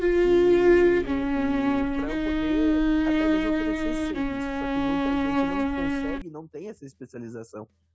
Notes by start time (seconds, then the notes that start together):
0.00 F4
1.05 C#4
2.07 D#4
4.14 C#4